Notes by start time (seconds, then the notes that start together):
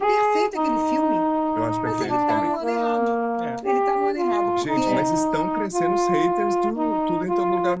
0.00 G#4
0.52 D#4
2.06 D4
2.59 A#3
3.63 G4
4.13 F4
4.64 D#4
5.69 F4
6.73 D#4
7.24 F4